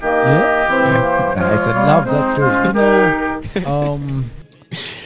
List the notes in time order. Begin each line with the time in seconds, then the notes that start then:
0.00 D#3 A#3 G4 D#5
0.66 E3 C4 C5
1.00 A#3
1.35 F3 G#3 F4 C#5
1.71 G3 A#3
2.04 G#3 C4 D#4 C5
2.39 C#4 F4
2.73 D#3 D#4 G4 A#4